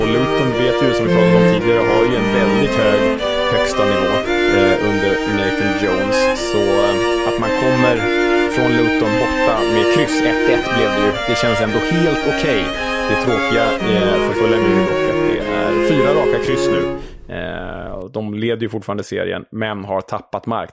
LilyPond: <<
  \new Staff \with { instrumentName = "violin" } { \time 4/4 \tempo 4 = 113 dis''4 d''4 c''4 ais'4 | dis''2 d''4 dis''4 | f''4 g''2~ g''8 gis''8 | ais''2 a''4 f''4 |
g''4 a''4 ais''4 g''4~ | g''4 f''4 g''2 | gis''4 f''4 dis''4 cis''4~ | cis''4 c''2 cis''4 | }
  \new Staff \with { instrumentName = "violin" } { \time 4/4 ais'2 a'4 f'4 | ais'4 c''4 d''4 c''4 | ais'2. c''4 | d''2 c''4 ais'4~ |
ais'4 c''4 d''4 ais'4 | dis''4 d''4 dis''2~ | dis''4 cis''8 c''8 ais'2~ | ais'4 gis'2. | }
  \new Staff \with { instrumentName = "viola" } { \time 4/4 g'4 f'4. dis'8 d'4~ | d'4 c'4 g'2 | f'4 dis'2. | f'2 dis'4 f'4 |
dis'2 f'4 dis'8 f'8 | g'8 gis'8 ais'2. | gis'2 fis'4 f'4 | fis'8 f'8 dis'8 f'8 fis'4 f'4 | }
  \new Staff \with { instrumentName = "cello" } { \time 4/4 dis4 ais4 f4 ais,4 | g4 a4 b4 c'4 | d'4 dis'4 d'4 c'4 | ais2 c'4 d'4 |
dis'4 c'4 ais4 dis'4 | c'4 ais4 dis'4 cis'4 | c'4 cis'4 fis8 gis8 ais8 fis8 | dis4 gis2 cis4 | }
>>